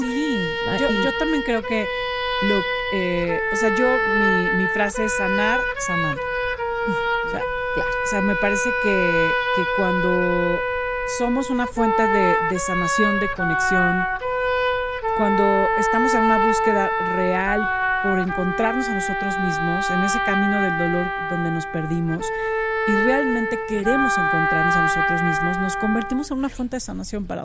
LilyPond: \new Staff \with { instrumentName = "oboe" } { \time 4/4 \tempo 4 = 73 ais'2 b'2 | a'2 b'4 cis''8 b'8 | ais'4 b'2.~ | b'2~ b'16 a'4 cis''8.~ |
cis''16 fis'4 b'4 a'4.~ a'16~ | a'4~ a'16 fis'4 g'4.~ g'16~ | g'2. a'4~ | a'4 g'2. | }